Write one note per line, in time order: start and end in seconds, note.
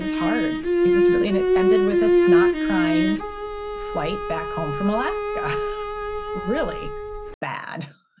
0.00 0.62 D#4
0.64 1.27 F4
1.29 1.91 F#4
1.91 2.53 F4
2.53 3.17 D#4
3.18 7.33 G#4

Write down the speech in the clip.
was hard. It was really, and it ended with a snot crying flight back home from Alaska. really bad,